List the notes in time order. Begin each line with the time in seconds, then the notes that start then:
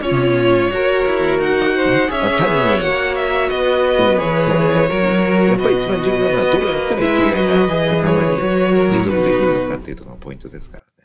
0.00 C#4 F4 C#5
0.70 F#4 A#4
1.05 E4
1.39 D#4 F#5
1.75 C5
2.07 C#4 G#4 C#5 E5
2.44 B3
2.80 A#3 F#4 F#5
3.15 E5
3.49 B3 B4 D#5
4.17 E3 G#4 C#5
4.88 F#3 F#4 A#4
5.58 B2 B4 D#5
6.26 B3
6.63 A#3
6.98 G#3 E4 E5
7.33 F#3 F#4 D#5
7.67 E3 G#4
8.05 C#5
8.37 F#3 F#4
8.71 A#4
8.90 E4
9.08 B2 D#4 F#4 B4